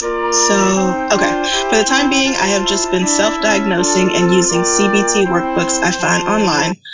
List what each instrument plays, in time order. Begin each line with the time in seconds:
0.00 bassoon A#3, clarinet F4, oboe D5, flute A#5
0.73 bassoon C4, clarinet D#4, oboe C5, flute G5
1.11 bassoon D4, clarinet F4
1.50 bassoon E4, clarinet G4
1.85 bassoon C4, clarinet E4
2.23 clarinet F4, bassoon F4, flute A5
2.62 bassoon E4
2.98 bassoon D4, clarinet E4, oboe E5
3.38 bassoon C#4
3.73 bassoon D4, clarinet F4, oboe A4
4.15 bassoon C4
4.48 bassoon A#3, oboe D5, flute G5
5.21 bassoon C4, clarinet E4, oboe C5
5.98 bassoon F3, clarinet F4, flute A5
6.38 clarinet E4